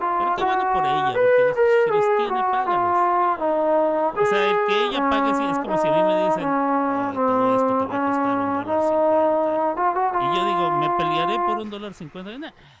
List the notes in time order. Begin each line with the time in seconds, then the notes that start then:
0.00 F4
0.40 F#4
1.14 B4
1.55 A#4
1.90 G#4
2.28 F#4
2.66 F4
3.39 D#4
4.16 G#4
4.91 C#4
5.67 D#4
6.39 C#4
7.13 C4
7.91 C#4
8.66 D#4
9.76 F4
9.94 F#4
10.12 F4